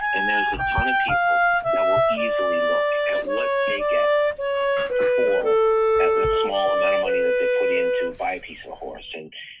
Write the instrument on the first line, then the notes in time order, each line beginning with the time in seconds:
clarinet
0.00 G#5
0.57 G5
1.08 F5
1.63 E5
2.16 D5
3.25 C#5
3.78 D5
4.38 C#5
4.89 B4
5.43 A4
6.51 D5
7.05 B4